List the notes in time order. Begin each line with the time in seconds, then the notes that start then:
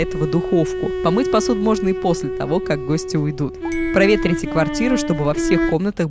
0.00 F#4
3.61 E4
4.44 D4
5.35 E4